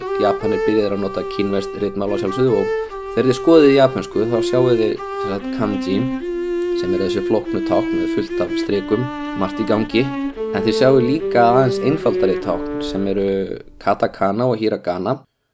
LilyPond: \new Staff \with { instrumentName = "viola" } { \time 4/4 \tempo 4 = 145 g'4 a'4 g'2~ | g'4 f'8 g'8 a'4 g'4~ | g'2 f'2 | g'4 c'2 f'4~ |
f'2 e'2 | f'8 e'8 d'2. | cis'4 a2 g4~ | g4 fis4 d2 | }